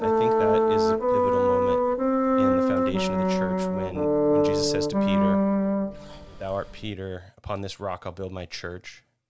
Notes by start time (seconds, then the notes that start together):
0.00 A3
0.99 B3
1.96 C4
2.92 F#3
3.93 D3
4.91 G3